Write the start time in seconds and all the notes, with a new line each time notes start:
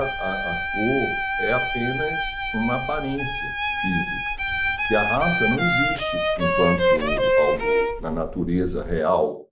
0.00 G5
3.17 G#5
4.37 G5
4.77 G#5
5.20 G5
5.57 F5
5.98 D#5
6.39 C#5
6.78 C5
7.00 C#5
7.07 D#5
7.17 C5
7.59 A#4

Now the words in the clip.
a, a cor é apenas uma aparência física, que a raça não existe enquanto algo na natureza real,